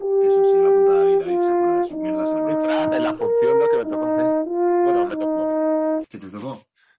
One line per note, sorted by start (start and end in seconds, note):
0.00 1.24 G4
1.24 1.88 F4
1.90 3.18 D#4
3.19 3.83 A#4
3.83 4.45 D#4
4.45 5.08 F4
5.08 6.04 D#4